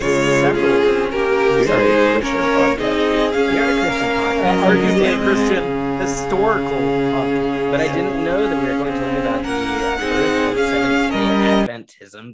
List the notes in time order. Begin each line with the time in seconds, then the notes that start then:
0.00 C#3 G#3 F4 C#5
0.54 C#4 G#4
0.84 C4
1.11 A#3 G4 A#4
1.65 G#3 D#4 G#4 C5
2.20 A#3 C#4 A#4 C#5
2.77 C4 D#4 G#4 D#5
3.32 C#4 F5
3.86 A#3 A#4
4.43 F#3 D#5
4.99 G#3 C4 G#4
5.53 C#3 C#4 F5
8.30 C#4
8.88 C4
9.42 A#3 A#4 F#5
9.98 C4 D#4 G#4
10.54 C#4 F5
11.09 G3 A#4 D#5